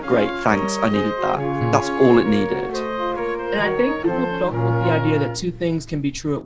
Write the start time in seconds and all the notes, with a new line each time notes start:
0.00 C#4 F4 G#4 F5
0.24 C#5
0.47 G3 A#4 D#5
0.90 G#3 G#4 C5
1.15 F#4
1.33 C#3 F4 G#4 C#5
1.80 C#4
2.04 C4
2.24 A#3 A#4
2.46 F#4
2.69 A3 C5 D#5
2.95 F4
3.15 A#3 A#4 C#5
3.38 C5
3.58 D#3 F#4 C#5
3.82 D#4
4.02 F3 C4 A4 C5
4.28 C#4
4.41 D#4
4.49 A#2 C#4 F4 A#4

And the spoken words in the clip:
Great, thanks. I needed that. Mm. That's all it needed. And I think people struggle with the idea that two things can be true at